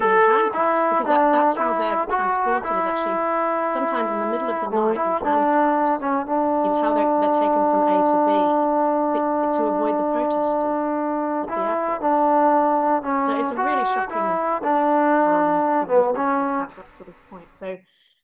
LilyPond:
\new Staff \with { instrumentName = "trombone" } { \time 4/4 \tempo 4 = 115 a'4 e'4 d'4 e'4 | fis'4 e'2.~ | e'4 a8 e'8 d'4. cis'8 | d'1~ |
d'1~ | d'2 e'4 d'4~ | d'4 cis'4 fis'4 e'4 | d'2~ d'8 b8 cis'4 | }